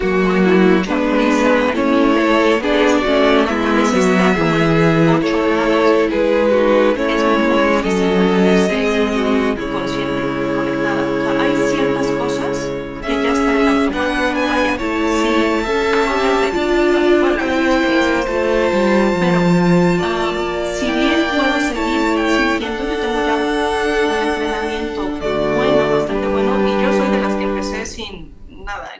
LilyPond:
<<
  \new Staff \with { instrumentName = "violin" } { \time 4/4 \tempo 4 = 69 fis'4 b'4 cis''4 d''4 | e''2 cis''4 b'4 | cis''4 dis''2 cis''4~ | cis''2. e''4 |
fis''8 gis''8 a''2. | g''4 a''2. | g''4 a''8 g''8 fis''2~ | fis''4 d''4 b'2 | }
  \new Staff \with { instrumentName = "violin" } { \time 4/4 fis'8 e'8 d'4 cis'8 a'8 gis'8 fis'8 | e'8 fis'8 gis'4 a'4 gis'8 fis'8 | e'4 a'4 gis'8 fis'8 e'4~ | e'2. gis'4 |
b'4 cis''4 e''4 d''4 | c''2. d''4~ | d''4 cis''4 a'2~ | a'4 fis'4 g'2 | }
  \new Staff \with { instrumentName = "viola" } { \time 4/4 ais4 b4 e'4 d'8 cis'8 | b4 e'2~ e'8 dis'8 | cis'2 c'4 gis4~ | gis2. cis'4 |
d'4 e'4 a'8 g'8 f'4 | e'4 f'2. | e'8 d'8 e'4 d'2~ | d'4 a4 d'2 | }
  \new Staff \with { instrumentName = "cello" } { \time 4/4 fis4 gis4 a4 b8 a8 | gis8 fis8 e4 a4 gis4 | a8 gis8 fis4 gis4 cis4~ | cis2. cis'4 |
b4 a4 cis'4 d'4 | c'8 ais8 a8 g8 f4 ais4~ | ais4 a4 d'2~ | d'4 d4 g2 | }
>>